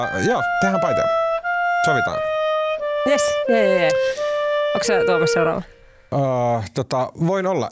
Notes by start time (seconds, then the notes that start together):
0.00 G5
0.37 F5
0.71 E5
1.42 F5
2.09 D#5
2.79 D5
3.45 C5
4.16 D5
4.85 A#4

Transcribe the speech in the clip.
uh, joo, tehdään paitoja. Sovitaan. Yes, jee, jee, jee. Onko se Tuomas seuraava? Uh, tota, voin olla.